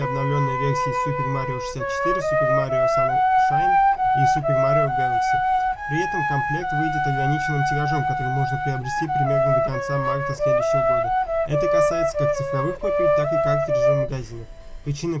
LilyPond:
\new Staff \with { instrumentName = "flute" } { \time 4/4 \tempo 4 = 136 b'1 | cis''4 dis''4 e''4 fis''4 | g''4 fis''4 e''4 fis''4~ | fis''4 gis''2 fis''4~ |
fis''1 | gis''8 fis''8 e''4 cis''4. d''8 | e''4 fis''8 e''8 d''4 e''8 d''8 | cis''4 d''4 e''4 d''4 | }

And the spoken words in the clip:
обновленные версии Super Mario 64, Super Mario Sunshine и Super Mario Galaxy. При этом комплект выйдет ограниченным тиражом, который можно приобрести примерно до конца марта следующего года. Это касается как цифровых копий, так и картриджей в магазинах. Причины